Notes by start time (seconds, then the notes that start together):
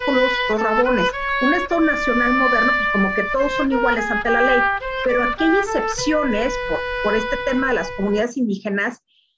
0.00 B4
0.57 A4
0.84 B4
1.12 C#5
1.69 D5
3.38 C5
3.70 A#4
3.96 G#4
4.25 G4
4.81 C5
5.07 D5
5.37 G4
5.66 A4
5.96 B4